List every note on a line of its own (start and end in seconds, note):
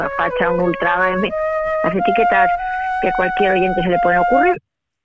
0.00 0.29 C#5
0.29 0.62 B4
0.63 1.28 C#5
1.28 1.94 D#5
1.97 2.56 F5
2.56 3.87 F#5
3.89 4.54 F5